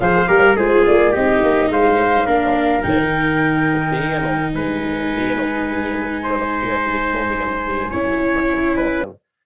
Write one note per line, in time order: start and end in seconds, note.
0.00 0.26 F3
0.00 0.27 G#4
0.00 0.28 C5
0.00 0.56 F5
0.27 0.56 G3
0.27 0.55 G4
0.27 0.56 A#4
0.56 0.84 G#3
0.56 1.13 F4
0.56 1.11 G#4
0.56 0.85 C5
0.86 1.15 A#3
0.86 1.14 D5
1.11 1.43 C4
1.11 2.27 D#4
1.11 1.68 G4
1.11 1.71 D#5
1.43 1.70 A#3
1.70 2.26 G#3
1.70 2.26 C5
1.70 2.83 F5
2.26 2.82 A#3
2.26 2.82 D4
2.26 4.53 A#4
2.82 4.54 D#3
2.82 7.91 D#4
2.82 4.52 G5
4.52 7.93 G#3
4.52 6.23 B4
4.52 9.04 G#5
6.23 7.90 C5
7.90 9.04 C#4
7.90 9.04 E4
7.90 8.75 C#5
8.76 9.04 B4